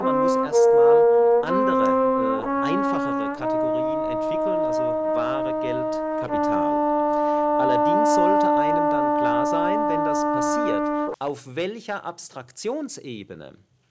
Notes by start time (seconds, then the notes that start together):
0.00 C4
0.48 A#3
1.45 C4
2.44 C#4
3.39 D#4
6.28 D4